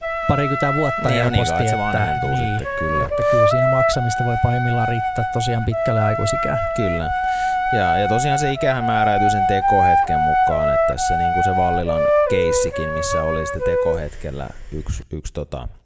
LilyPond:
\new Staff \with { instrumentName = "flute" } { \time 4/4 \tempo 4 = 137 e''2. fis''4~ | fis''2 cis''4 d''4 | e''4 fis''2.~ | fis''4 e''2. |
fis''2.~ fis''8 e''8 | fis''2 g''4 fis''4 | e''4 fis''2 d''4 | b'4 cis''2 b'4 | }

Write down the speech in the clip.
parikymmentä vuotta niin, helposti. Niin, että se vanhentuu niin, sitten, kyllä. Että kyllä siinä maksamista voi pahimmillaan riittää tosiaan pitkälle aikuisikään. Kyllä. Ja, ja tosiaan se ikähän määräytyy sen tekohetken mukaan, että tässä niin kuin se Vallilan keissikin, missä oli sitten tekohetkellä yksi, yksi tota,